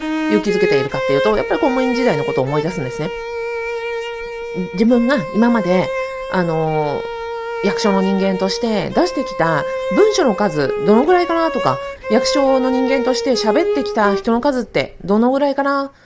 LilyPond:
\new Staff \with { instrumentName = "violin" } { \time 4/4 \tempo 4 = 135 dis'4 gis'4 c''4 ais'4~ | ais'4. a'8 ais'2~ | ais'2. c''4~ | c''2. ais'4~ |
ais'1 | c''1 | gis'4 cis''2 c''4 | ais'2 gis'4. g'8 | }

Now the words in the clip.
勇気づけているかっていうと、やっぱり公務員時代のことを思い出すんですね。自分が今まで、あの、役所の人間として出してきた文書の数、どのぐらいかなとか、役所の人間として喋ってきた人の数ってどのぐらいかな？